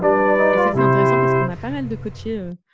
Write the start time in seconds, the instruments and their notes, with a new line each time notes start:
0.00 tuba G3, trombone D4, horn B4, trumpet D5
0.37 trombone D#4
0.56 trombone F4
0.73 tuba C3, trombone E4, horn G4, trumpet C5